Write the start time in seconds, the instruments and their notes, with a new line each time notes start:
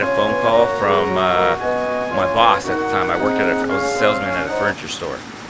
0.00 tuba C#4, trombone F4, horn C#5, trumpet G#5
0.27 tuba B3
0.52 tuba A#3, trombone F#4, trumpet A#5
0.80 tuba G#3, horn B4
1.05 tuba F#3, horn C#5
1.34 horn A#4
1.58 tuba B3, horn D#5, trumpet G#5
2.09 tuba C#4, trombone F4, horn C#5
2.38 horn B4
2.62 tuba D#4, trombone F#4, horn A#4, trumpet F#5
3.18 tuba C4, trombone D#4, horn G#4
3.68 trombone C#4, tuba C#4, trumpet F5
3.96 trombone C4
4.19 trombone C#4, horn C#5
4.45 trombone D#4, horn C5, trumpet F#5